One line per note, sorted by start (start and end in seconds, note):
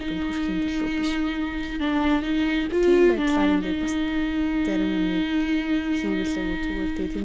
0.00 1.79 D#4
1.79 2.22 D4
2.22 2.67 D#4
2.71 3.17 F4
3.17 3.61 D4
3.61 7.23 D#4